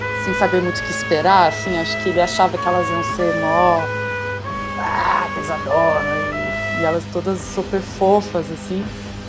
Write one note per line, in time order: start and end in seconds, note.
0.00 0.63 B4
0.63 1.26 C#5
1.26 2.53 E5
2.55 3.18 C#5
3.18 3.77 D5
3.77 4.40 B4
4.43 5.68 C#5
5.68 6.32 D5
6.32 6.95 E5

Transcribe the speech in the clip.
sem saber muito o que esperar, assim, acho que ele achava que elas iam ser mó ah, pesadona e, e elas todas super fofas, assim.